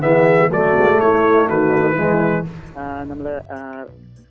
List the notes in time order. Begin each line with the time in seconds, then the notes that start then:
0.00 E3 B3 G#4 E5
0.49 F#3 A3 F#4 D5
0.75 G#3
0.99 A3 E4 C#5
1.48 D#3 F#4 B4
1.94 E3 G#3 E4